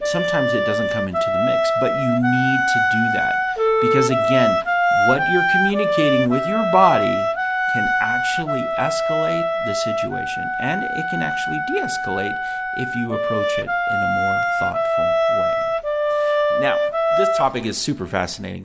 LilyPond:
\new Staff \with { instrumentName = "clarinet" } { \time 4/4 \tempo 4 = 110 d''2 e''2 | fis''2~ fis''8 a'4 e''8~ | e''8 f''4 g''4 d''4 e''8~ | e''4. fis''2 e''8~ |
e''2~ e''8 fis''4.~ | fis''1 | d''4 f''2 e''4~ | e''4 d''2 e''4 | }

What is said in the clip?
sometimes it doesn't come into the mix, but you need to do that. Because again, what you're communicating with your body can actually escalate the situation and it can actually de escalate if you approach it in a more thoughtful way. Now, this topic is super fascinating